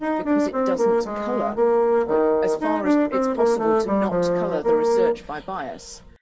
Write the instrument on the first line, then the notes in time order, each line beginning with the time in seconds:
bassoon
0.00 D#4
0.24 D4
0.52 C4
0.77 A#3
1.05 G#3
1.55 A#3
2.07 D#3
2.60 D#4
2.83 D4
3.10 C4
3.36 A#3
3.57 A3
3.87 G3
4.09 F3
4.63 A#3